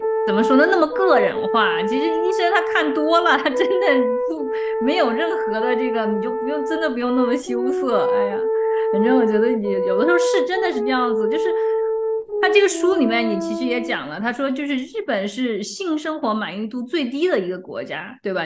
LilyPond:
\new Staff \with { instrumentName = "horn" } { \time 4/4 \tempo 4 = 137 a'2 b'4 a'4~ | a'1 | b'2 a'2~ | a'1 |
b'4 fis'4 b'4 a'4~ | a'2 b'2 | a'8 gis'8 a'2. | gis'4 e'2. | }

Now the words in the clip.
怎么说呢？那么个人化。其实医生他看多了，他真的不没有任何的这个，你就不用真的不用那么羞涩。哎呀，反正我觉得也有的时候是真的是这样子。就是他这个书里面也其实也讲了，他说就是日本是性生活满意度最低的一个国家，对吧？